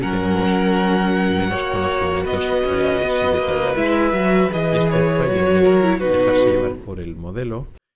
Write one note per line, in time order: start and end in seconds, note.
0.00 1.51 F#3
0.00 1.50 C#4
0.00 1.49 A#4
0.00 2.26 F#5
1.49 2.25 A#3
1.49 3.75 F#4
1.49 2.23 C#5
2.23 2.63 B3
2.23 5.60 B4
2.23 3.76 D#5
2.64 3.01 C#4
3.01 3.37 B3
3.37 3.75 A#3
3.75 4.12 G#3
3.75 4.13 E4
3.75 4.51 E5
4.12 4.49 F#3
4.12 4.50 F#4
4.52 5.27 E3
4.52 5.26 G#4
4.52 4.89 D#5
4.90 5.99 C#5
5.26 6.02 F#3
5.26 5.82 F#4
5.62 5.98 A#4
5.82 6.00 E4
5.98 6.78 B2
5.98 6.75 D#4
5.98 6.73 F#4
5.98 6.74 B4